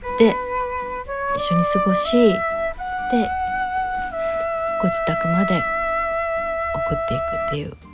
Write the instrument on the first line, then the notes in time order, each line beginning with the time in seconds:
flute
0.02 B4
1.06 C#5
1.37 D5
2.04 E5
2.77 F#5
4.11 E5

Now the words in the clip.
で一緒に過ごしでご自宅まで送っていくっていう